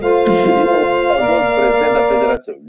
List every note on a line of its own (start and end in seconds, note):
0.00 1.18 A3
0.00 1.18 F4
0.00 1.16 C5
0.00 2.37 F5
1.16 2.37 A#3
1.16 2.36 A#4
1.16 2.33 D5